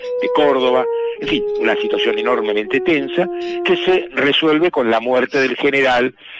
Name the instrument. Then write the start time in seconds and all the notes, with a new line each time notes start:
horn
0.00 B4
0.58 A#4
1.15 G#4
2.63 F#4
2.96 F4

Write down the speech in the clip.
de Córdoba, en fin, una situación enormemente tensa que se resuelve con la muerte del general